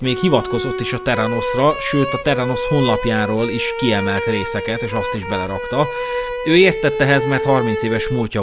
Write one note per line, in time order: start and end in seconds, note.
0.04 1.11 F#4
1.11 1.67 B4
1.70 2.24 C#5
2.24 3.36 B4
3.36 4.89 A#4
4.89 5.17 B4
5.21 5.47 A#4
5.47 6.59 B4
6.59 8.26 A4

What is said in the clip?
még hivatkozott is a Terranosra, sőt a Terranos honlapjáról is kiemelt részeket, és azt is belerakta. Ő értette ehhez, mert 30 éves múltja